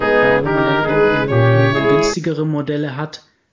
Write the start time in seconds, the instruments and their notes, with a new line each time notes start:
0.00 tuba G#3, horn B3, trumpet D#4, oboe G#4
0.41 tuba D#3, horn D#4, trumpet G4, oboe A#4
0.83 tuba G#3, trumpet G#4, oboe B4
1.27 tuba A#2, horn C#4, trumpet G4, oboe C#5
1.71 tuba G#3, horn E4, trumpet G#4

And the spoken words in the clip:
äh, wenn man dann in, in, wenn man dann günstigere Modelle hat,